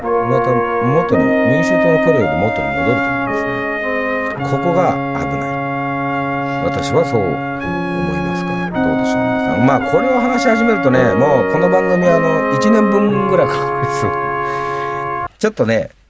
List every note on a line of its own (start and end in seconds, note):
0.00 1.09 A#3
0.00 1.10 F4
0.00 1.63 A#4
0.00 1.12 C#5
1.09 2.17 C4
1.09 2.74 D#4
1.09 2.20 D#5
1.63 10.90 G#4
2.17 3.26 C#4
2.17 3.26 F5
2.74 3.80 C#4
3.26 4.36 G#3
3.26 4.35 D#5
3.80 4.35 C4
4.36 7.63 C#3
4.36 8.70 C#4
4.36 7.60 F5
7.60 8.73 F3
7.60 8.69 G#5
8.70 9.82 C4
8.70 9.79 D#4
8.70 9.80 F#5
9.80 10.91 C#4
9.80 12.00 C#4
9.80 10.89 F5
10.91 12.02 F#3
10.91 12.00 A#4
10.91 13.09 D#5
12.00 13.08 G#3
12.00 13.11 C4
12.00 15.27 G#4
13.08 15.26 C#3
13.08 15.27 F4
13.08 15.27 C#5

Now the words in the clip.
また元に民衆党の頃より元に戻ると思いますねここが危ない私はそう思いますか？どうでしょう皆さんまあこれを話し始めるとねもうこの番組あの1年分ぐらいかかりそう ちょっとね